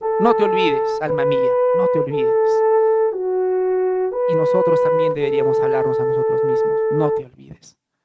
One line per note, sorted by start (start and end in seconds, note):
0.01 1.04 A4
1.06 2.09 B4
2.09 3.12 A4
3.12 4.11 F#4
4.11 5.15 B4
5.19 7.24 A4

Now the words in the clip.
no te olvides, alma mía, no te olvides. Y nosotros también deberíamos hablarnos a nosotros mismos, no te olvides,